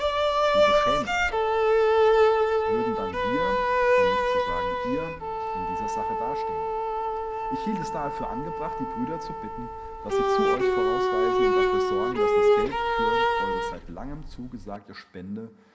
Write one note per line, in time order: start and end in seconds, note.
0.00 1.03 D5
1.06 1.31 F5
1.31 3.12 A4
3.12 5.19 B4
5.19 10.09 A4
10.09 10.59 G4
10.59 12.15 F#4
12.15 12.67 G#4
12.71 13.74 A#4